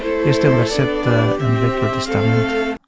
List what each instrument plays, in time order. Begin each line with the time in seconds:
0.00 cello A3, viola E4, violin A4 C5
0.69 cello B3, viola D4, violin D5
1.06 violin G4
1.39 viola C4, cello C4, violin E5
2.05 cello A3, violin A4 F5